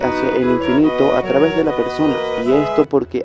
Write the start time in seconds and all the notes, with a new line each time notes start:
0.00 B3 D#4 F#4 B4
0.40 E3 E4 G#4
0.60 A#4 C#5
0.79 B2 F#4 B4 D#5
1.22 F#3 A#4 C#5
1.64 B3 B4 D#5
2.04 A#3
2.44 G#3 G#4 E5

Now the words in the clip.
hacia el infinito a través de la persona, y esto porque